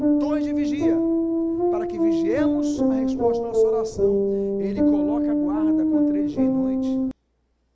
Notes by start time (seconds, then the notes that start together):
0.00 D4
0.80 E4
1.58 F4
1.96 E4
2.36 D4
2.77 C4
3.18 A#3
3.51 A3
3.97 G3
4.77 D4
5.53 D#4
5.91 D4
6.36 C4